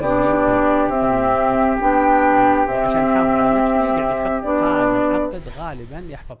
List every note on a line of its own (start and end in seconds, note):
0.00 0.88 B3
0.00 0.92 D4
0.00 5.31 G4
0.00 0.88 D5
0.88 1.76 C4
0.88 1.80 C4
0.88 1.77 E5
1.79 2.66 B3
1.79 2.68 D4
1.79 2.67 G5
2.66 4.42 C4
2.66 4.43 C4
2.66 4.42 E5
4.42 5.32 B3
4.42 5.31 D4
4.42 5.30 D5